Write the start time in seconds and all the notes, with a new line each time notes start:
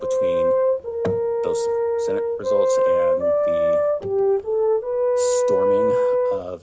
0.00 C5
0.84 A#4
2.42 C5
3.20 D5
4.01 G4
4.44 A4
4.82 B4